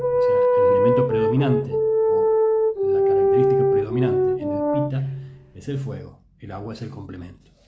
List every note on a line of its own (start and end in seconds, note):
0.00 1.09 B4
1.09 1.36 A4
1.36 1.64 G#4
1.70 2.75 A4
2.75 3.86 G4
3.88 4.39 F#4
4.39 4.94 D4